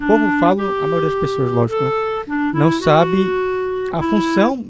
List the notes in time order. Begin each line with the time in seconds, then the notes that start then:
0.00 D4
0.55 G4
1.68 A4
2.26 D4
2.52 E4
2.80 F#4
3.98 E4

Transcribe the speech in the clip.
povo, falo, a maioria das pessoas, lógico, né? Não sabe a função